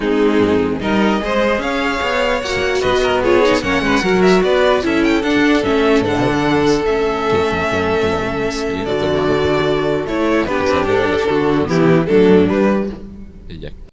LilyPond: <<
  \new Staff \with { instrumentName = "violin" } { \time 4/4 \tempo 4 = 149 gis'2 dis''2 | f''2 fis''4 dis''4 | cis''4 fis''4. e''8 d''4 | e''8 g''8 fis''4 e''4 fis''4~ |
fis''4 e''2.~ | e''2 d''2~ | d''4 cis''4 b'4 a'4~ | a'4 g'4 a'4 b'4 | }
  \new Staff \with { instrumentName = "violin" } { \time 4/4 dis'2 ais'4 c''4 | cis''2. b'8 ais'8 | gis'4 cis''8 b'8 ais'4 b'4 | a'1~ |
a'1~ | a'1~ | a'2 g'2 | fis'4 e'4 d'2 | }
  \new Staff \with { instrumentName = "viola" } { \time 4/4 c'2 dis'4 gis'4~ | gis'2 fis'2 | f'8 dis'8 cis'4 fis'2 | e'4 d'4 cis'4 d'4~ |
d'4 cis'2.~ | cis'2 fis'2~ | fis'4 e'4 d'2~ | d'4 b4 a4 g4 | }
  \new Staff \with { instrumentName = "cello" } { \time 4/4 gis2 g4 gis4 | cis'4 b4 ais4 b4~ | b4 ais8 gis8 fis4 b4 | cis'4 d'4 a4 d4~ |
d4 a2.~ | a2 d2~ | d4 a4 b8 c'8 d'4 | d4 e4 fis4 g4 | }
>>